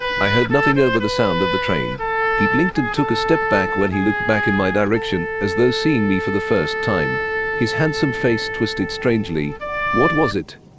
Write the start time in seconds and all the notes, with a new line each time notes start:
0.00 B4
0.50 A4
0.75 C5
0.99 B4
1.98 A4
2.74 G#4
2.96 A4
3.91 G#4
4.93 A4
9.60 D5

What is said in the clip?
I heard nothing over the sound of the train. He blinked and took a step back when he looked back in my direction, as though seeing me for the first time. His handsome face twisted strangely. What was it?